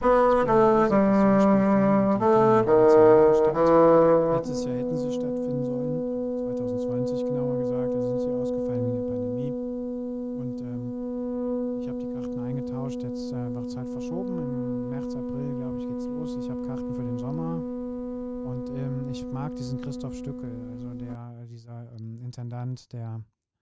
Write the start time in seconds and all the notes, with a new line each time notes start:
0.01 B3
0.47 A3
0.89 G3
2.19 A3
2.66 D#3
3.52 E3
4.42 B3